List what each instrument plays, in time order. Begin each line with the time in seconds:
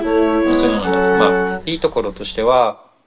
0.00 bassoon A3, saxophone A3, viola E4, clarinet C#5
0.42 bassoon G#3, saxophone B3
0.80 bassoon F#3, saxophone C#4, viola A4, clarinet F#5